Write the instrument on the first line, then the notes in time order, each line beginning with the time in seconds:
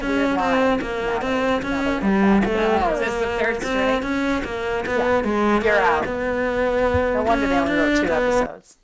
cello
0.01 C#4
0.39 C4
0.81 A#3
1.21 C4
1.62 C#4
2.02 G3
2.44 A3
2.81 A#3
3.63 C4
4.02 C#4
4.44 A#3
4.86 B3
5.23 G#3
5.61 A#3
6.05 B3
7.27 C#4
7.66 D4
8.08 B3